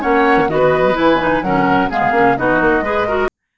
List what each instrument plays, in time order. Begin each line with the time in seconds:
0.00 bassoon A#3, clarinet C#4, oboe C#5, flute F#5
0.48 bassoon B3, clarinet F#4, flute D#5
0.54 oboe B4
0.92 bassoon E3, clarinet E4, flute G#5
1.19 clarinet D#4
1.42 bassoon F#3, clarinet C#4, oboe A#4, flute F#5
1.89 bassoon G#3, clarinet B3, oboe G#4, flute F5
2.11 bassoon A#3, clarinet C#4
2.37 bassoon B3, clarinet D#4, oboe F#4, flute D#5
2.60 bassoon A#3
2.81 bassoon G#3, clarinet G#4, oboe B4
3.07 clarinet F#4, oboe A#4